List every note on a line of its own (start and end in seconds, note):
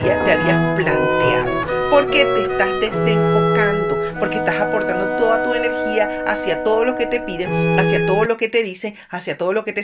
0.00 0.19 G#3
0.00 0.81 B3
0.00 0.41 D#4
0.00 0.85 G#4
0.22 0.40 F#3
0.40 0.80 E3
0.40 0.83 E4
0.80 1.21 D#3
0.80 1.43 D#4
0.80 1.64 F#4
0.80 1.45 B4
1.22 1.63 B2
1.45 1.66 E4
1.45 1.66 C#5
1.64 2.06 B3
1.64 2.90 F#4
1.64 2.06 B4
1.64 2.06 D#5
2.06 2.47 A#3
2.06 2.49 C#5
2.06 2.48 E5
2.47 2.89 B3
2.47 8.26 B4
2.47 2.89 D#5
2.90 4.14 E3
2.90 4.12 G#4
2.90 4.13 E5
4.12 7.45 B3
4.12 7.43 D#4
4.12 7.44 F#5
7.44 8.26 E3
7.44 8.26 G#4
7.44 8.26 G#5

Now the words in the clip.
te habías planteado, porque te estás desenfocando, porque estás aportando toda tu energía hacia todo lo que te piden, hacia todo lo que te dicen, hacia todo lo que te